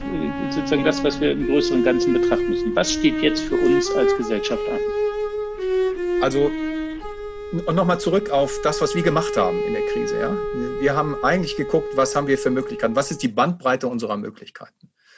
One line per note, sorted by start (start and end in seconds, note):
0.00 1.39 C#4
1.40 2.80 F4
2.82 3.50 D#4
3.50 3.85 F4
3.85 4.20 G4
4.20 5.58 G#4
5.58 5.93 F#4
5.96 6.29 F4
6.29 6.98 D#4
7.01 13.26 G#4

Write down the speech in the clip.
sozusagen das, was wir im größeren Ganzen betrachten müssen? Was steht jetzt für uns als Gesellschaft an? Also, und nochmal zurück auf das, was wir gemacht haben in der Krise. Ja? Wir haben eigentlich geguckt, was haben wir für Möglichkeiten? Was ist die Bandbreite unserer Möglichkeiten?